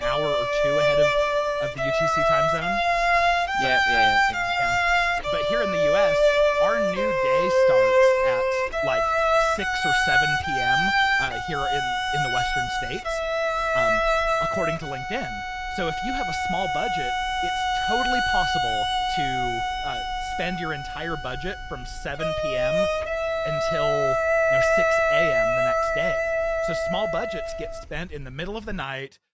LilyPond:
\new Staff \with { instrumentName = "violin" } { \time 4/4 \tempo 4 = 69 d''2 e''4 f''4 | g''4 f''4 d''2 | c''2 e''4 fis''4 | g''4 fis''2 e''4~ |
e''4 fis''2.~ | fis''1~ | fis''4. dis''4 e''4.~ | e''1 | }